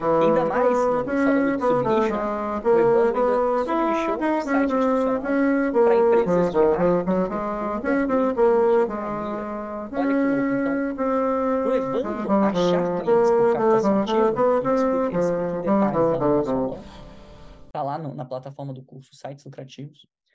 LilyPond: \new Staff \with { instrumentName = "bassoon" } { \time 4/4 \tempo 4 = 115 e4 b4 cis'4 b8 a8 | gis4 ais4 b4 e'4 | dis'8 cis'8 c'4 cis'4 ais4 | f8 dis8 f8 fis8 gis4 cis'8 c'8 |
ais4 gis2 cis'4~ | cis'4 c'2 gis8 g8 | f4 ais4 a8 g8 a8 b8 | c'4 f4 g8 e8 d8 c8 | }